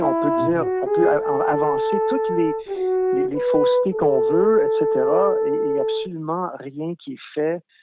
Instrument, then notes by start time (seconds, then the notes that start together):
horn
0.00 E4
0.59 F#4
0.85 G#4
1.13 A4
2.66 G4
2.75 F#4
3.33 B4
3.90 A4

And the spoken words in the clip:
On peut dire, mhm. on peut avancer toutes les, les, faussetés qu'on veut, etc. Et il n'y a absolument rien qui est fait.